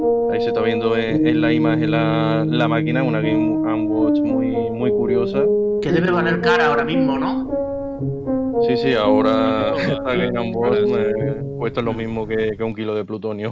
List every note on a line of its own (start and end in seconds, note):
0.00 1.06 A#3
1.10 3.22 D#3
3.22 4.01 D#4
4.01 4.27 D4
4.27 4.53 C4
4.53 4.79 A#3
4.79 5.06 G#3
5.06 5.31 G3
5.31 5.85 G#3
5.88 6.41 F3
6.41 6.92 A#3
6.92 7.45 C4
7.48 7.99 C#4
7.99 8.25 C#3
8.26 8.52 C4
8.53 9.04 A#3
9.04 9.57 C4
9.57 10.10 C#4
10.14 10.64 F#3
10.64 11.17 G#3
11.19 11.72 C#3